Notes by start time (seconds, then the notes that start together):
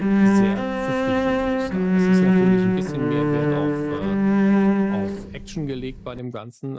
0.00 G3
0.56 C4
1.70 F#3
2.86 D3
4.01 G3